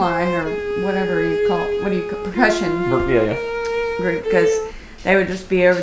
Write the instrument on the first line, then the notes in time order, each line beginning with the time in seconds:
violin
0.00 C5
0.44 G#4
2.34 F4
3.28 A#4
4.24 A4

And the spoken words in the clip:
line or whatever you call what do you call percussion yeah, yeah. group because they would just be over